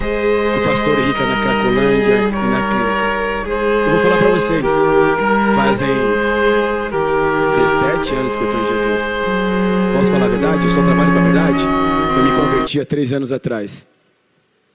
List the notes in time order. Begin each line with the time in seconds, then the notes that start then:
0.00 G#3 G#4 C5 D#5
1.13 G3 D#4 A#4
1.74 G#4
2.31 A#4 C#5
3.44 G#3 G#4 C5
4.59 D#3 G4 A#4
5.19 G3 A#4
5.77 G#3 G#4 C5
6.91 D#3 G4 A#4
8.05 G#3 G#4 C5
9.25 F#3
10.37 F3 C#4 C#5
11.52 D#3 F#4 D#5
12.08 C4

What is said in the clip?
com o pastor Rica na Cracolândia e na clínica. Eu vou falar para vocês. Fazem 17 anos que eu estou em Jesus. Posso falar a verdade? Eu só trabalho com a verdade? Eu me converti há três anos atrás.